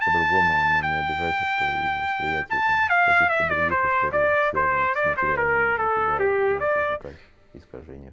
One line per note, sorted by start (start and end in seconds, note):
0.00 0.82 A5
0.82 2.46 G5
2.49 2.89 A5
2.89 3.29 F5
3.29 3.49 E5
3.49 3.70 D5
3.70 4.11 C5
4.12 4.53 D5
4.55 4.94 C5
4.94 5.15 D5
5.16 5.37 C5
5.37 5.78 A#4
5.78 6.19 A4
6.19 6.59 G4
6.59 7.00 D5